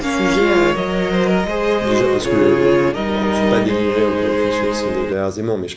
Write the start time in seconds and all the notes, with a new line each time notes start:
0.00 A#3 C#4 C#5 F5
0.38 G#3 F4
0.74 F#3 A#4 D#5
1.12 C5
1.28 A#4
1.45 G#3 G#4 C5
1.84 F#4
2.23 C#3 F4 G#4 C#5
2.93 G3 D#4 A#4 D#5
3.66 G#3 G#4 C5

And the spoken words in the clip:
sujet Déjà parce que, alors je veux pas dénigrer encore une fois ceux qui s'engagent derrière Zemmour, mais je